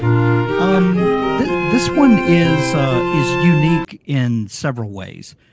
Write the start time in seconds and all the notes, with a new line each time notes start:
0.00 A#2 D4 F4 A#4
0.45 D#3 D#4 G4
0.93 G#3 C4 G#4 D#5
1.21 G3 A#4
1.43 F3 F4 C5 G#5
1.93 C4 G5
2.40 C3 E4
2.89 F3 F4 A5
3.63 E4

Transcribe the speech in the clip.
Um, th- this one is uh, is unique in several ways.